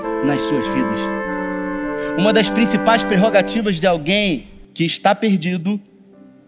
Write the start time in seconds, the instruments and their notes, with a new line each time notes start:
0.00 bassoon A3, clarinet E4, oboe A4, flute C5
0.63 bassoon G3
1.24 bassoon F#3, clarinet D4
1.80 bassoon D3
2.41 bassoon G3, oboe G4, flute B4